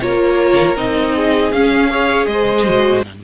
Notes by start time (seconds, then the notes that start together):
0.00 A#3 F4 A#4 C#5
0.76 C4 D#4 D#5
1.15 G#4
1.52 C#4 F5
1.90 G#4 C#5
2.26 G#3 C5 D#5
2.65 F#4